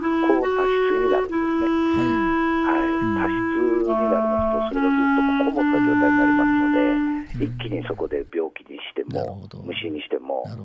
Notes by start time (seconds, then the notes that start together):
0.00 E4
0.41 F#4
1.29 E4
3.85 A3
4.71 C#4
5.54 D4